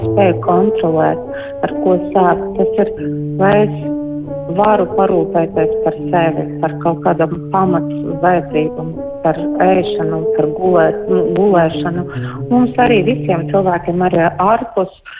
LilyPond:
\new Staff \with { instrumentName = "tuba" } { \time 4/4 \tempo 4 = 141 a,4 a4 b4 cis'4 | d'4 g4 a4 d4~ | d4 d'4 cis'4 b8 a8 | g4 a4 d2~ |
d2 d'4 cis'4 | b4 cis'4 d'4 gis4 | a4 gis4 a4 e8 d8 | cis8 b,8 cis4 d2 | }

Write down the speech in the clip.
spēju kontrolēt, ar ko sākt. Tas ir, vai es varu parūpēties par sevi, par kaut kādam pamatu vajadzībām, par ēšanu, par gulēt, nu, gulēšanu. Mums arī visiem cilvēkiem arī ārpus